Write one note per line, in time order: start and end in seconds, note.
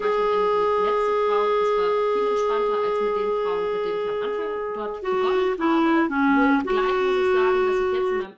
0.00 5.02 G#4
5.02 5.55 F#4
5.58 6.09 E4
6.09 6.62 C#4
6.64 8.23 F#4